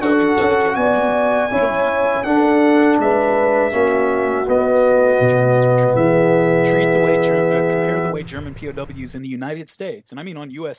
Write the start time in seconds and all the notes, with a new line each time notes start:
0.00 D4 F#4 A4 F#5
0.40 C#4
0.75 B3 D5 G#5
1.50 C#4 E4 C#5
2.23 D4 A4 F#5
2.98 G#3 B4 E5
3.71 A#3 C#4 F#4
4.47 B3 D#5
5.20 B2
5.95 E3 G#4 E5